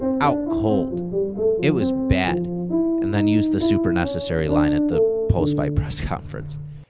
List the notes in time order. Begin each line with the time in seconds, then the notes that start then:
0.00 C4
0.25 D4
0.46 E4
0.68 C4
0.91 F3
1.11 G3
1.36 A3
1.58 F3
1.79 C4
2.27 F3
2.69 E4
3.13 D#4
3.60 E4
4.01 C#4
4.48 D4
4.91 A3
5.38 D3